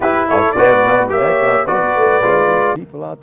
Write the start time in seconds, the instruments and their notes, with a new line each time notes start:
0.00 tuba E4, trombone E4, horn G4, trumpet B4
0.29 horn A4, trumpet C#5
0.51 tuba B3, trombone F#4, horn B4, trumpet D5
1.08 tuba A#3, trombone G4, horn C#5, trumpet E5
1.64 tuba B3, trombone F#4, horn B4, trumpet D5
1.96 tuba A3
2.21 tuba G#3, trombone F4